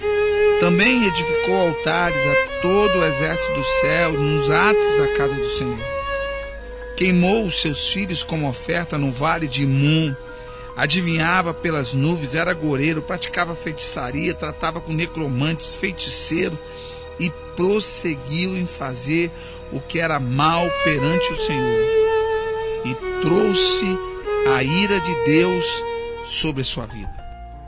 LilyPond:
\new Staff \with { instrumentName = "violin" } { \time 4/4 \tempo 4 = 73 gis'4 ais'4. c''8 cis''4 | c''4 gis'2 cis''4 | b'1~ | b'1~ |
b'1~ | b'1~ | b'4 cis''8 b'8 a'2 | fis'4. gis'8 ais'2 | }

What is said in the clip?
Também edificou altares a todo o exército do céu nos atos da casa do Senhor. Queimou os seus filhos como oferta no vale de Imum. Adivinhava pelas nuvens, era goreiro, praticava feitiçaria, tratava com necromantes, feiticeiro e prosseguiu em fazer o que era mal perante o Senhor. E trouxe a ira de Deus sobre sua vida.